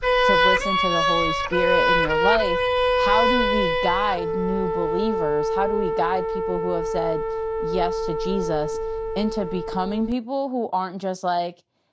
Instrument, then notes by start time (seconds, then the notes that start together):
oboe
0.02 B4
0.60 C#5
1.51 B4
2.08 A#4
2.38 B4
4.16 A4